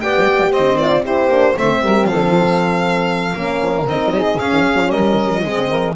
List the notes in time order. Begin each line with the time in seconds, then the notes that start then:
0.00 B3 G4 D5 G5
0.51 C4 C5 D#5
0.77 F4 D5
1.02 E4 G4 C5
1.27 A#3 D4
1.55 A3 C4 C5 E5
1.80 G3 A#4
2.04 F3 A4 F5
3.34 A#3 C#4 A#4
3.86 C4 D#4 D#5
4.14 G#4
4.39 C#4 F5
4.89 G3 A#4 D#5
5.43 G#3 C4 G#4
5.68 A#4